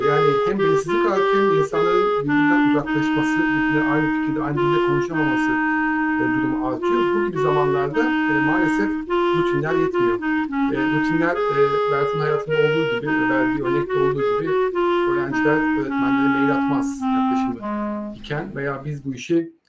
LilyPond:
\new Staff \with { instrumentName = "clarinet" } { \time 4/4 \tempo 4 = 106 gis'4 g'8 f'8 g'4 gis'4 | d'4 dis'2. | f'4 dis'2. | f'4 fis'4 dis'2 |
f'4 fis'8 f'8 dis'8 cis'8 dis'4 | gis'2 ais'4 dis'4 | f'8 fis'8 gis'8 fis'8 f'4 dis'4 | cis'2 c'4 gis4 | }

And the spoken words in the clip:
Yani hem belirsizlik artıyor hem de insanların birbirinden uzaklaşması, birbirine aynı fikirde, aynı dilde konuşamaması e, durumu artıyor. Bu gibi zamanlarda e, maalesef rutinler yetmiyor. E, rutinler e, Berfun hayatında olduğu gibi, verdiği örnekte olduğu gibi öğrenciler öğretmenlere mail atmaz yaklaşımı iken veya biz bu işi